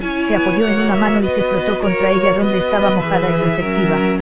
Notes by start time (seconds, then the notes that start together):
0.00 C#4 E4 C#5 G#5
0.33 B3
0.60 A#3 F#4 F#5
0.92 E5
1.21 B3 B4 D#5
1.81 A#3 A#4 C#5
2.10 C#5
2.38 B3 B4 D#5
2.99 E3 G#4 E5
3.58 F#3 C#4 A#4